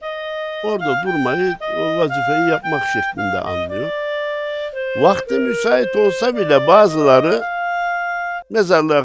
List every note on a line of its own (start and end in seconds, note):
0.01 0.79 D#5
0.79 1.05 F5
1.05 1.57 G5
1.60 2.08 D#5
2.08 2.61 F5
2.62 3.14 G5
3.16 3.42 F5
3.43 3.68 D#5
3.68 4.72 D5
4.72 5.25 C5
5.26 5.79 A#4
5.79 6.31 C5
6.32 6.84 D5
6.86 7.38 D#5
7.38 8.42 F5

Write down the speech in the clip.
Orada durmayı, o vazifeyi yapmak şeklinde anlıyor. Vakti müsait olsa bile bazıları mezarlığa